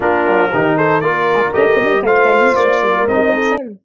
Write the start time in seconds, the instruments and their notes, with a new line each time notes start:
0.00 tuba A#3, trombone D4, horn F4, trumpet A#4
0.52 tuba D#3, trombone D#4, horn G4
0.76 horn A4, trumpet C5
1.00 tuba A#3, trombone F4, horn A#4, trumpet D5
1.53 tuba A3, trombone G4, trumpet D#5
1.80 tuba G3
2.02 tuba A3, trombone F4, horn C5, trumpet F5
2.55 tuba A#3, trumpet D5
2.83 horn A#4
3.07 tuba C4, trombone D#4, trumpet D#5
3.34 horn A4